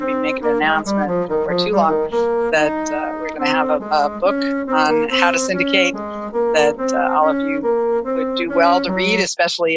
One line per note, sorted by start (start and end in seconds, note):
0.00 0.41 C4
0.41 0.62 A#3
0.62 0.83 G#3
0.85 1.06 G3
1.06 1.27 F3
1.28 1.47 D#3
1.47 1.68 F3
1.71 1.87 G3
1.87 2.08 D#3
2.10 2.53 A#3
2.54 3.37 D#4
3.37 3.79 C4
3.79 4.21 G#3
4.24 4.66 C#4
4.66 4.87 C4
4.87 5.08 A#3
5.09 5.51 C4
5.52 5.93 C#4
5.93 6.31 G#3
6.31 6.74 A#3
6.77 7.19 C4
7.19 7.62 C#4
7.62 8.03 A#3
8.03 8.46 C4
8.48 8.87 C#4
8.87 9.27 F#3